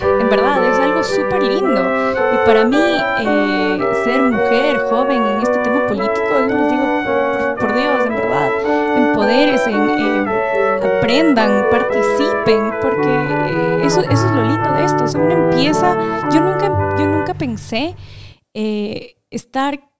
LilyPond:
<<
  \new Staff \with { instrumentName = "trumpet" } { \time 4/4 \tempo 4 = 111 d''2. e''4 | fis''4 g''4 fis''4 e''4 | fis''4 cis''4 d''4 e''4 | fis''2 d''4 e''4 |
fis''4 g''4 fis''4 e''4 | fis''8 e''8 d''4 e''8 d''8 cis''8 b'8~ | b'2 a'2 | g'4 a'2 b'4 | }
  \new Staff \with { instrumentName = "horn" } { \time 4/4 b'4 c''4 b'4 c''4~ | c''4 d''8 e''8 d''8 a'8 ais'8 b'8 | cis''2 b'4 a'4~ | a'8 b'8 cis''4 b'4 a'4~ |
a'4 b'4 a'8 b'8 cis''4~ | cis''4 b'2 a'4~ | a'8 gis'16 fis'16 gis'4 e'4 fis'4 | e'4 d'8 e'8 fis'4 g'4 | }
  \new Staff \with { instrumentName = "trombone" } { \time 4/4 g'4 a'4 g'2 | a'4 g'8 e'8 fis'4 g'4 | fis'2. e'4 | d'4 cis'4 fis'4 e'4 |
d'4. e'8 fis'8 g'8 a'4 | ais'4 fis'4 e'2 | fis'8 d'8 b8 e'16 d'16 cis'4 d'4 | b4 a4 d'2 | }
  \new Staff \with { instrumentName = "tuba" } { \time 4/4 g4 fis4 g4 c'4 | b8 a8 b8 cis'8 d'4 cis'8 b8 | ais2 b4 cis'4 | d'4 ais4 b4 cis'4 |
d'4 b8 cis'8 d'4 a8 g8 | fis4 b8 a8 gis4 a4 | d4 e4 a,4 d4 | e4 fis4 d4 g,4 | }
>>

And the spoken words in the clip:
en verdad es algo súper lindo. Y para mí, eh, ser mujer, joven en este tema político, yo les digo, por, Dios, en verdad, empoderes, en, em, aprendan, participen, porque eh, eso, eso es lo lindo de esto. O sea, uno empieza, yo nunca, yo nunca pensé eh, estar